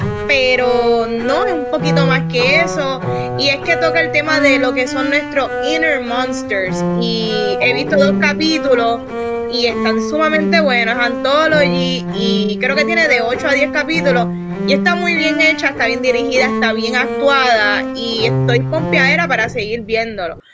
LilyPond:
\new Staff \with { instrumentName = "double bass" } { \time 4/4 \tempo 4 = 99 gis4 ais4 b4 e4 | fis4 b,4 b4 cis'4 | d'4 b4 c'4 f4 | b4 g4 c'4 ais4 |
a4 g4 c'4 f4 | g4 a8 b8 c'4 f4 | g4 d'4 c'8 ais8 a4 | ais4 c'4 c4 f4 | }